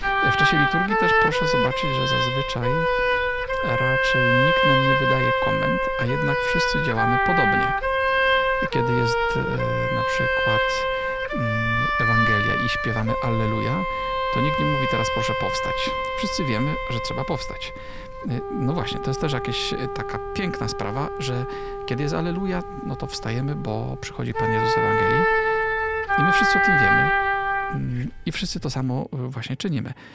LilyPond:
\new Staff \with { instrumentName = "oboe" } { \time 4/4 \tempo 4 = 69 g'4 a'8 b'8 c''4 b'4 | c''2. b'4 | g'4 c''4 ais'4 c''4~ | c''4 d''2 c''4~ |
c''1~ | c''4 g'2.~ | g'1 | a'2 g'2 | }